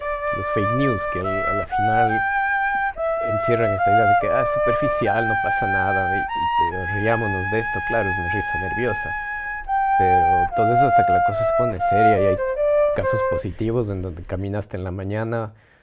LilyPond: \new Staff \with { instrumentName = "flute" } { \time 4/4 \tempo 4 = 143 d''2. e''4 | fis''4 g''2 e''4~ | e''4 f''4 d''2 | g''2. ais''4 |
gis''1~ | gis''2. g''4~ | g''4 f''2 e''4 | f''4 d''8 c''8 d''4 c''4 | }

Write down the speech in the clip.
los fake news, que a la final encierran esta idea de que ah, superficial, no pasa nada, y, y te riámonos de esto, claro, es una risa nerviosa. Pero todo eso hasta que la cosa se pone seria y hay casos positivos en donde caminaste en la mañana